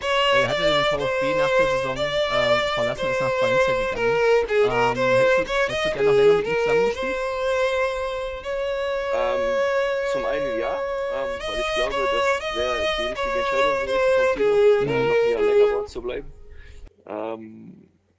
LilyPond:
\new Staff \with { instrumentName = "violin" } { \time 4/4 \tempo 4 = 121 cis''4 d''4 c''2 | d''2 c''2 | ais'4 gis'8 ais'8 c''4 cis''8 dis''8 | gis'4 ais'4 c''2~ |
c''4 cis''2.~ | cis''2. dis''4 | cis''4 dis''4. cis''4. | c''4 gis'4 ais'4 gis'4 | }